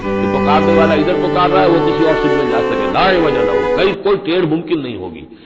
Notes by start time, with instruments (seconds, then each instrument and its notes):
0.00 cello G2, viola D4, violin G4 B4
0.99 cello D3, violin A4
1.49 violin F#4
1.97 cello D4
2.47 cello C4
2.95 cello B3, violin G#4 B4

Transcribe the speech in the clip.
کہ پکارنے والا ادھر پکار رہا ہے، وہ کسی اور سب میں جا سکے۔ لا وجہ لہو۔ کئی کوئی ٹیڑھ ممکن نہیں ہوگی۔